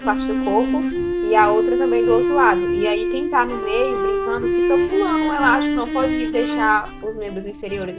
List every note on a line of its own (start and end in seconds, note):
0.00 0.91 C4
0.91 3.49 F4
3.49 4.42 G4
4.42 4.89 F4
4.89 5.36 D#4
5.37 5.84 D4
5.85 6.32 D#4
6.32 6.79 D4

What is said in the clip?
parte do corpo, e a outra também do outro lado. E aí quem tá no meio, brincando, fica pulando um elástico, não pode deixar os membros inferiores,